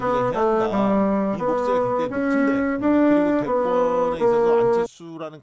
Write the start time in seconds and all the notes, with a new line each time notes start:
0.00 B3
0.33 A3
0.70 G3
1.38 B3
2.09 C#4
2.80 D4
3.45 B3
4.19 A#3